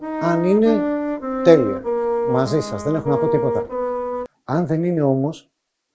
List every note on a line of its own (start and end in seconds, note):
0.00 0.61 D#4
0.64 1.20 D4
1.20 1.80 C4
1.83 2.44 A#3
2.44 3.03 G#3
3.03 3.64 A#3
3.68 4.26 B3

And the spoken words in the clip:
Αν είναι, τέλεια. Μαζί σας. Δεν έχω να πω τίποτα. Αν δεν είναι όμως,